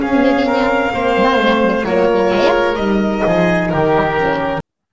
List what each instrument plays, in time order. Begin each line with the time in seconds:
0.00 horn C#4, double bass C#4, oboe G#4, violin F5
0.45 double bass C4, oboe A#4
0.92 double bass A#3, horn C4, oboe C5
1.37 double bass A3
1.85 double bass A#3, horn F4, oboe A#4, violin C#5
2.33 double bass G#3
2.75 double bass G3, horn D#4, violin D#5
3.26 double bass F3, oboe G#4
3.68 double bass D#3, oboe G4, violin A#4
4.15 horn C#4